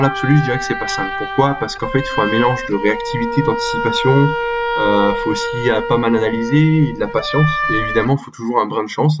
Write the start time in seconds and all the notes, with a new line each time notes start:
0.00 G4
1.81 C5
2.71 A#4
7.16 D5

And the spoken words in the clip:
l'absolu, je dirais que c'est pas simple. Pourquoi? Parce qu'en fait, il faut un mélange de réactivité, d'anticipation, euh, faut aussi euh, pas mal analyser de la patience. Et évidemment, il faut toujours un brin de chance.